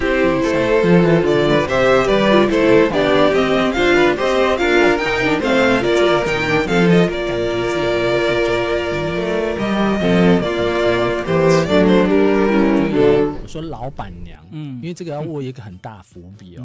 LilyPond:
<<
  \new Staff \with { instrumentName = "violin" } { \time 4/4 \tempo 4 = 144 c''2. d''4 | e''4 d''4 c''4 d''4 | dis''4 f''4 dis''4 f''4 | g''4 f''4 d''4 g''4 |
f''8 dis''8 d''2.~ | d''2. dis''4~ | dis''4 d''2 c''4 | d''8 c''8 ais'2 a'4 | }
  \new Staff \with { instrumentName = "violin" } { \time 4/4 g'4 a'2~ a'8 b'8 | c''4 b'4 a'4 g'4~ | g'4 c''8 b'8 c''4 ais'4~ | ais'4 c''4 ais'2 |
a'4 ais'2.~ | ais'1 | a'4 f'2 g'4 | d'2 cis'4 d'4 | }
  \new Staff \with { instrumentName = "viola" } { \time 4/4 e'2 f'2 | g'4. f'8 e'4 d'4 | c'4 f'4 g'4 f'4 | dis'8 d'8 c'4 f'4 dis'8 d'8 |
c'8 f'2.~ f'8~ | f'2. g'4 | c'4 ais2. | a4 g4 e4 fis4 | }
  \new Staff \with { instrumentName = "cello" } { \time 4/4 c'4 a4 f8 e8 d4 | c4 g4 a4 b4 | c'4 d'4 c'4 d'4 | dis'4 a4 ais4 dis4 |
f4 ais2.~ | ais2 a4 g4 | f4 ais2 e4 | fis4 g2 d4 | }
>>